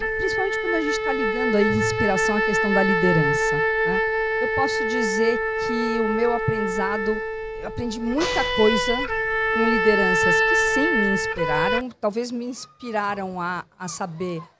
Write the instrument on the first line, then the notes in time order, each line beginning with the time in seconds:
oboe
0.00 A4
8.17 B4
9.08 A4
11.37 B4